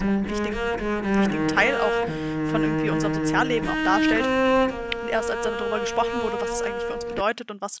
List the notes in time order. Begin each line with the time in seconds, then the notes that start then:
0.00 G3
0.27 G#3
0.52 A#3
0.79 G#3
1.03 G3
1.30 D#3
1.58 A#3
2.07 D#3
3.65 D#4
4.18 C4
4.69 A#3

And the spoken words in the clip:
so einen wichtigen, wichtigen Teil auch von irgendwie unserem Sozialleben auch darstellt. Und erst als dann darüber gesprochen wurde, was es eigentlich für uns bedeutet und was